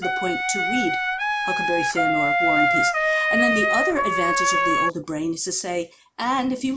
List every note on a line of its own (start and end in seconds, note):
0.01 1.18 F#5
1.18 1.92 G#5
1.95 2.93 F5
2.93 3.91 D#5
3.96 4.90 C#5